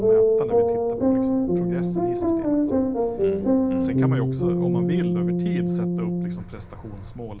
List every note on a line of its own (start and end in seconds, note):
0.00 0.49 A3
0.49 0.98 A#3
1.00 1.47 C4
1.47 1.95 F3
1.95 2.20 F4
2.21 2.43 E4
2.43 2.67 D4
2.70 2.94 C4
2.94 3.18 A#3
3.18 3.42 G3
3.44 3.93 C4
3.93 4.39 C3
4.39 6.34 F3